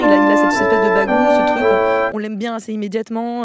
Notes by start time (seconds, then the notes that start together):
0.00 D4 F4 D5 A5
0.54 C#4 E4 A4
1.06 B3 D4 D5 G5
1.57 A3 E4 C#5